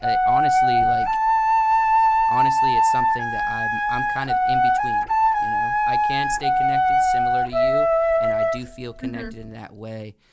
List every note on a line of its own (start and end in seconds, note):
0.00 1.05 F#5
1.05 3.18 A5
3.18 4.25 G#5
4.26 4.77 F#5
4.77 5.04 G#5
5.08 5.33 A5
5.33 6.40 G#5
6.40 7.48 F#5
7.51 8.59 E5